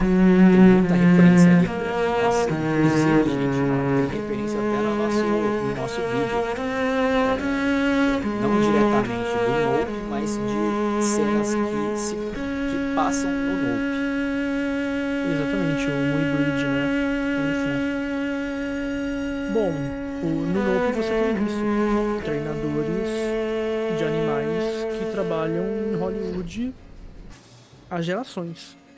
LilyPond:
\new Staff \with { instrumentName = "cello" } { \time 4/4 \tempo 4 = 73 fis4 f4 ais4 dis4 | cis4 gis2 ais4 | c'4 cis'4 gis4 ais4 | gis2. cis'4~ |
cis'1~ | cis'1~ | cis'4 b8 a8 gis4 a4~ | a1 | }